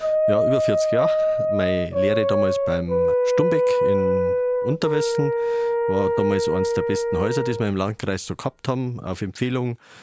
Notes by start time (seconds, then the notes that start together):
0.00 D#5
1.92 C#5
2.87 B4
4.81 A#4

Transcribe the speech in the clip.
ja, über 40 Jahren. Meine Lehre damals beim Stumbeck in Unterwessen war damals eines der besten Häuser, die wir im Landkreis so gehabt haben, auf Empfehlung.